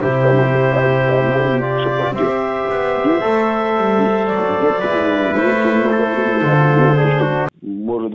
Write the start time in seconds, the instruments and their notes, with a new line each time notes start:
0.00 double bass C3, trombone E4, trumpet G4, clarinet C5
1.60 trombone F4, clarinet D5
2.11 double bass C4, trombone G4, trumpet C5, clarinet E5
2.70 double bass B3
3.20 double bass A3, trombone A4
3.77 double bass G3
4.27 double bass F#3, clarinet D5
4.80 double bass G#3, trombone E4, trumpet B4
5.34 double bass A3, clarinet C5
5.91 trumpet A4
6.41 double bass D3, trombone F4
6.96 trombone D4, trumpet G#4
7.20 trumpet F#4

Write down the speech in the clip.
них команда, та, та она и дальше пойдет. Здесь здесь нету, нету много времени, ну, то, что может